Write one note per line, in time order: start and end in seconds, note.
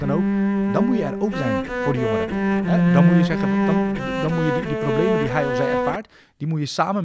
0.02 1.31 G3
1.31 1.64 C4
1.67 1.95 B3
1.95 2.28 A3
2.31 2.63 G3
2.63 3.29 F3
3.29 3.95 G3
3.98 4.29 C4
4.29 4.62 B3
4.64 5.27 A3
5.27 5.93 B3